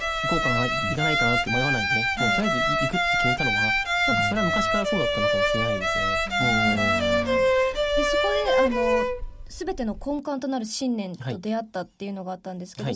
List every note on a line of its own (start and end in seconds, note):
0.00 0.97 E5
0.97 1.46 F5
1.46 2.17 G5
2.17 2.41 F5
2.43 2.92 E5
2.92 3.37 F5
3.37 3.85 G5
3.85 4.33 F5
4.35 4.84 E5
4.84 5.80 D5
5.80 6.29 E5
6.30 6.76 F5
6.76 7.00 E5
7.00 7.24 D5
7.25 7.74 C5
7.75 8.45 D5
8.45 8.69 C5
8.71 9.19 B4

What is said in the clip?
行こうかな、い行かないかなって迷わないで、もうはいとりあえずい行くって決めたのは、なんかそれは昔からそうだったのかもしれないですね。で、そこで、あの、すべての根幹となる信念と出会ったっていうのがあったんですけど、はい。